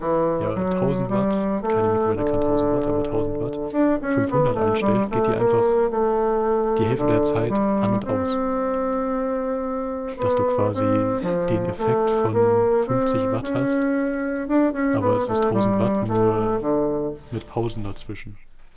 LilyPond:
\new Staff \with { instrumentName = "bassoon" } { \time 4/4 \tempo 4 = 112 e4 fis4 g4 a4 | d2. d'8 cis'8 | b8 a8 g8 a8 ais4 a4~ | a4 d4 g4 c'4~ |
c'2. b4 | c'4 f4 a4 ais4 | c'4 cis'2 d'8 cis'8 | b8 a8 g4 a4 d4 | }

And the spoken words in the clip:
ja, 1000 Watt, keine Mikrowelle kann 1000 Watt, aber 1000 Watt, 500 einstellst, geht die einfach die Hälfte der Zeit an und aus. Dass du quasi den Effekt von 50 Watt hast, aber es ist 1000 Watt nur mit Pausen dazwischen.